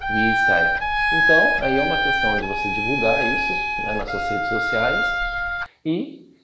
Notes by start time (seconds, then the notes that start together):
0.00 G5
0.80 G#5
1.61 G5
2.41 G#5
4.07 F5